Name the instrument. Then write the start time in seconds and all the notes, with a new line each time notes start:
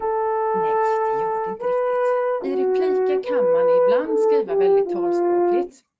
horn
0.00 A4
1.60 B4
2.42 F#4
3.24 B4
4.05 A4
4.47 G4
4.85 F4